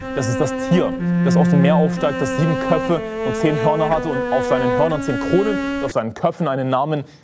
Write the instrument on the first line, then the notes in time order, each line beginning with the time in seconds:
cello
0.00 C4
0.98 F3
1.96 C4
2.93 A3
3.93 B3
4.90 C#4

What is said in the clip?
Das ist das Tier, das aus dem Meer aufsteigt, das sieben Köpfe und zehn Hörner hatte und auf seinen Hörnern zehn Kronen und auf seinen Köpfen einen Namen